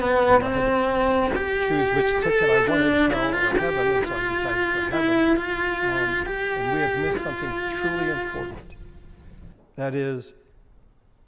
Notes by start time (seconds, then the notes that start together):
0.00 B3
0.41 C4
1.35 G4
2.22 A4
2.67 D4
3.13 E4
3.33 F4
3.58 G4
4.04 F4
4.91 E4
5.36 F4
6.25 G4
7.17 F4